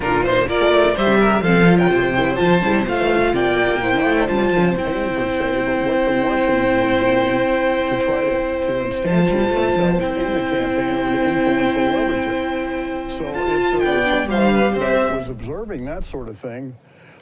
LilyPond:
<<
  \new Staff \with { instrumentName = "violin" } { \time 4/4 \tempo 4 = 126 ais'8 c''8 d''4 e''4 f''8. g''16~ | g''4 a''4 f''4 g''4~ | g''4 a''4 g''2~ | g''1~ |
g''2. a''4~ | a''4 g''2.~ | g''1 | a''4 g''4 f''4 e''4 | }
  \new Staff \with { instrumentName = "violin" } { \time 4/4 f'4 ais'4 c''8 ais'8 a'8. ais'16 | c''2. d''4 | c''1~ | c''1~ |
c''1~ | c''1~ | c''1~ | c''4 d''4 c''8 b'8 c''4 | }
  \new Staff \with { instrumentName = "viola" } { \time 4/4 d'8 dis'8 f'4 g'4 c'8 f'8~ | f'8 e'8 f'8 e'8 f'2 | e'4 f'4 e'2~ | e'1~ |
e'2. f'4~ | f'4 e'2.~ | e'1 | f'4. d'8 g'2 | }
  \new Staff \with { instrumentName = "cello" } { \time 4/4 ais,4 ais8 a8 g4 f4 | c4 f8 g8 a4 ais4~ | ais8 a8 g8 f8 c'2~ | c'1~ |
c'2. f8 g8 | a8 f8 c'2.~ | c'1 | f'4 b4 g4 c'4 | }
>>